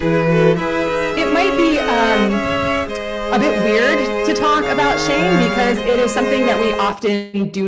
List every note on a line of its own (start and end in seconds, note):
0.00 0.59 E3
0.00 0.27 E4
0.00 0.27 G#4
0.00 0.55 B4
0.27 0.56 F#4
0.27 0.57 A4
0.55 0.88 E4
0.55 1.75 G#4
0.55 1.14 B4
0.55 1.70 E5
0.89 1.14 D#4
1.14 1.72 C#4
1.14 1.74 C#5
1.72 2.31 C4
1.72 2.30 A4
1.72 2.28 D#5
1.72 2.30 F#5
2.28 2.86 C#4
2.28 6.91 G#4
2.28 2.86 C#5
2.28 2.88 E5
2.86 4.59 G#3
2.86 4.61 C5
2.86 4.61 D#5
4.61 4.90 C#3
4.61 5.75 C#5
4.61 5.75 F5
4.90 5.18 D#3
5.18 5.47 F3
5.47 5.76 G3
5.75 6.93 G#3
5.75 6.91 C5
5.75 6.90 D#5